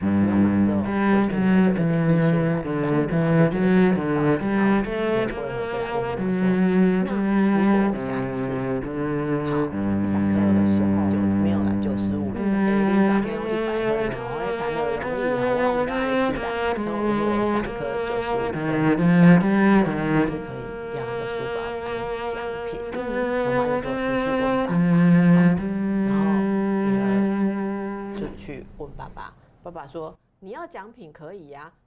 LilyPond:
\new Staff \with { instrumentName = "cello" } { \time 4/4 \tempo 4 = 68 g,4 g8 fis8 e4 d8 e8 | fis8 d8 g8 a8 ais4 fis4 | g4 c4 d4 g,4~ | g,2 g4 a4 |
ais4 b4 c'8 ais8 gis4 | ais4 dis8 f8 g8 dis8 ais4~ | ais2 b4 c'4 | f4 g2. | }